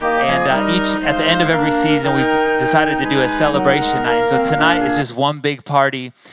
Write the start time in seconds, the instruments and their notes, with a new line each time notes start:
0.00 bassoon D#3, clarinet A#3, oboe G4, flute D#5
0.27 bassoon F3, oboe G#4
0.49 bassoon G3, clarinet D#4, oboe A#4
1.01 bassoon G#3, oboe C5, flute F5
1.50 bassoon A#3, clarinet D4, oboe A#4
2.01 bassoon D#3, clarinet D#4, flute G5
3.01 bassoon G#3, oboe B4, flute G#5
3.51 bassoon F#3, oboe A#4, flute F#5
3.80 bassoon G#3
4.03 bassoon A#3, flute F5
4.29 clarinet C4
4.53 bassoon A#2, clarinet D4
4.79 oboe G#4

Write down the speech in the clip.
and uh, each at the end of every season, we've decided to do a celebration night. And so tonight is just one big party,